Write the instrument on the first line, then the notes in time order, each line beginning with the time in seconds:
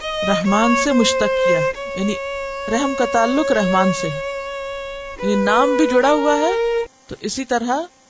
violin
0.00 D#5
0.44 C#5
0.88 C5
1.74 C#5
5.19 B4
6.00 A#4